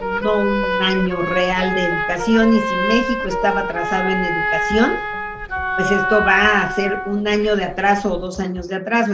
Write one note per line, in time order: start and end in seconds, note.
0.00 0.20 A#4
0.20 1.09 B4
1.09 1.53 C#5
1.56 2.18 G#4
2.18 2.40 A#4
2.40 3.28 C5
3.29 3.73 A#4
3.73 5.48 G#4
5.48 7.25 F#4